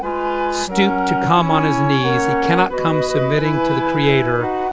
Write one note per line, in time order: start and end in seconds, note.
0.00 0.66 G#3
0.00 0.68 F4
0.00 0.69 B4
0.00 0.67 G#5
0.66 1.33 F#3
0.66 1.32 C#4
0.66 1.34 A#4
0.66 1.35 F#5
1.32 2.02 C#4
1.32 2.00 E4
1.32 2.69 C#5
1.32 2.02 G#5
2.02 2.68 A#3
2.02 2.69 C#4
2.02 2.69 F#5
2.68 3.36 B3
2.68 3.36 F#4
2.68 4.71 B4
2.68 3.37 D#5
3.36 4.03 E3
3.36 4.36 E4
3.36 4.38 G#5
4.03 4.37 E4
4.36 4.71 D#4
4.36 4.70 F#4
4.36 4.71 F#5